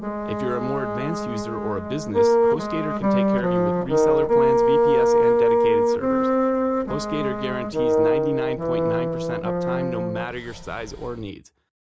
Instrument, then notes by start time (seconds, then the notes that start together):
bassoon
0.00 G#3
2.13 A#3
2.57 G#3
3.01 G3
3.41 F3
3.88 D#3
4.27 A#3
6.00 C4
6.86 G#3
7.72 D#3
8.56 E3
9.42 F3